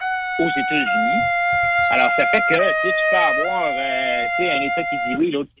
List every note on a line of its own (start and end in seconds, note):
0.00 0.85 F#5
0.85 2.58 F5
2.58 3.44 D#5
3.44 5.18 F5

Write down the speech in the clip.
aux États-Unis. Alors, ça fait que tu peux avoir euh, un État qui dit oui, l'autre qui